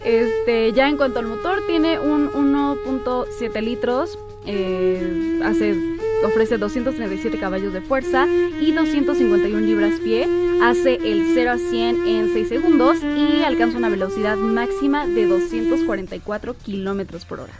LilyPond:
\new Staff \with { instrumentName = "viola" } { \time 4/4 \tempo 4 = 120 a'4 gis'2.~ | gis'1~ | gis'4 fis'4 e'2 | a'4 dis'2. |
f'4 dis'4 f'4 e'4 | f'2 e'4 f'4~ | f'4 e'4 d'4 e'8 f'8 | g'2 f'4 e'4 | }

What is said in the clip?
Este, ya en cuanto al motor, tiene un 1.7 litros, eh, hace ofrece 237 caballos de fuerza y 251 libras pie, hace el 0 a 100 en 6 segundos y alcanza una velocidad máxima de 244 kilómetros por hora.